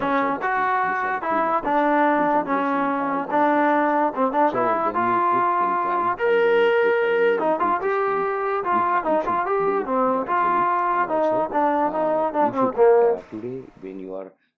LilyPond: \new Staff \with { instrumentName = "trombone" } { \time 4/4 \tempo 4 = 146 cis'4 fis'2 e'4 | d'2 cis'2 | d'2 c'8 d'8 e'4 | f'2. ais'4~ |
ais'2 dis'8 f'8 g'4~ | g'4 f'4 dis'8 f'8 g'4 | c'4 f'2 dis'4 | d'4 dis'4 d'8 c'8 ais4 | }